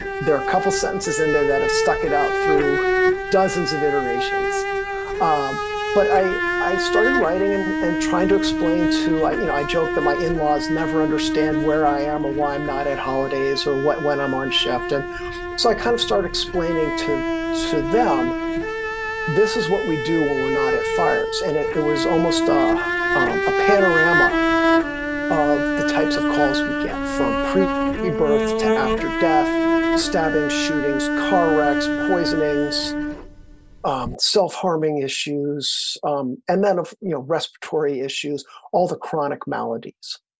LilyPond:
\new Staff \with { instrumentName = "cello" } { \time 4/4 \tempo 4 = 58 g'4 a'4 g'8 fis'8 g'4~ | g'4 gis'4 f'4 dis'4~ | dis'4 f'4 dis'2 | f'1 |
e'2 a'2~ | a'4 e'4 f'8 g'8 f'8 e'8 | d'2 cis'4 a4 | e'4 d'2. | }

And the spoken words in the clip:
There are a couple sentences in there that have stuck it out through dozens of iterations. Um, but I I started writing and, and trying to explain to I you know I joke that my in-laws never understand where I am or why I'm not at holidays or what when I'm on shift. And so I kind of started explaining to to them this is what we do when we're not at fires. And it, it was almost a, um, a panorama of the types of calls we get from pre-birth to after death stabbings shootings car wrecks poisonings um, self-harming issues, um, and then of you know respiratory issues, all the chronic maladies.